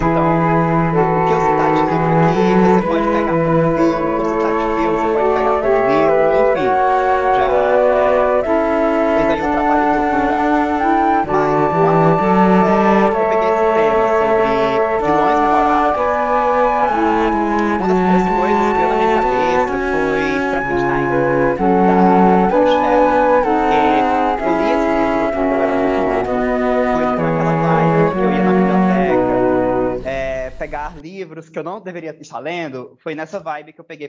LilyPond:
<<
  \new Staff \with { instrumentName = "flute" } { \time 4/4 \tempo 4 = 64 b'1 | cis''4. d''8 e''4 fis''4 | d''4 e''4 fis''4. g''8 | a''2 e''2 |
fis''4 gis''2 a''4~ | a''4 gis''2 fis''4 | gis''4 fis''4 e''2 | dis''4 cis''2 b'4 | }
  \new Staff \with { instrumentName = "flute" } { \time 4/4 gis'4 a'4 gis'8 a'8 b'4~ | b'8 a'4. cis''8 b'8 cis''4 | b'4 a'2. | d''2 cis''2 |
d''2 cis''2~ | cis''2~ cis''8 b'8 a'4 | b'4 a'8 gis'4. fis'4~ | fis'4 gis'4 fis'2 | }
  \new Staff \with { instrumentName = "saxophone" } { \time 4/4 e'4 fis'2 e'4~ | e'4. fis'8 g'4 fis'4~ | fis'4 e'4 d'8. cis'16 d'8 e'8 | fis'8 g'8 a'2.~ |
a'4 b'4 e'4 fis'4~ | fis'2 f'4 cis'4 | d'4 dis'4 e'4 cis'4 | b4. ais16 gis16 ais4 dis'4 | }
  \new Staff \with { instrumentName = "cello" } { \time 4/4 e4. dis8 e8 fis8 gis8 e8 | a2. ais4 | b4 cis'4 d'2 | d8 e8 fis8 g8 a2 |
d'4 b4 a8 gis8 fis8 gis8 | a8 b8 cis'4 cis4 fis4 | b4 c'4 cis'4 ais4 | b4 e4 fis4 b,4 | }
>>